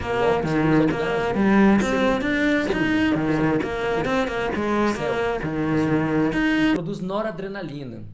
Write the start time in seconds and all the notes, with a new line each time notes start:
0.01 A#3
0.43 D#3
0.91 A#3
1.35 G3
1.81 C4
2.21 D4
2.72 D#4
3.15 D#3
3.63 A#3
4.05 C4
4.27 A#3
4.55 G#3
4.95 A#3
5.43 D#3
6.32 D#4